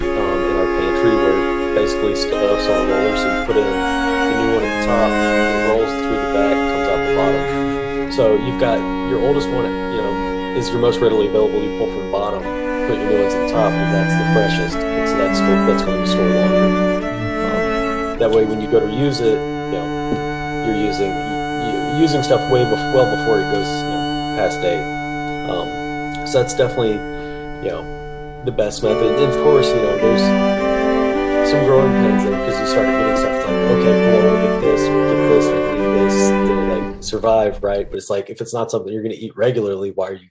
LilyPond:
<<
  \new Staff \with { instrumentName = "violin" } { \time 4/4 \tempo 4 = 52 cis''2 dis''8 f''8 fis''4 | gis''16 fis''8. f''2 fis''4~ | fis''2.~ fis''8. g''16~ | g''8. e''4 d''4 e''4 fis''16~ |
fis''1~ | fis''1~ | fis''4 d''2. | e''4 d''4 c''4 b'4 | }
  \new Staff \with { instrumentName = "violin" } { \time 4/4 gis'2. ais'4 | c''4 gis'2 ais'4~ | ais'2~ ais'8. b'4~ b'16~ | b'8. a'2.~ a'16~ |
a'1~ | a'1~ | a'4 fis'4 g'2~ | g'4 a'4 g'8 fis'8 g'4 | }
  \new Staff \with { instrumentName = "viola" } { \time 4/4 f'2 dis'4 cis'4 | dis'4 cis'2.~ | cis'2~ cis'8. d'4~ d'16~ | d'8. cis'4 d'4. cis'8 d'16~ |
d'1~ | d'1~ | d'4 a4 b8 c'8 d'8 b8 | c'4. a8 d'2 | }
  \new Staff \with { instrumentName = "cello" } { \time 4/4 cis'2 c'4 ais4 | gis4 cis'4 cis4 fis4~ | fis2~ fis8. b4 e16~ | e8. a8 g8 fis4 a4 d16~ |
d1~ | d1~ | d2 g8 a8 b8 g8 | c'4 fis4 d4 g4 | }
>>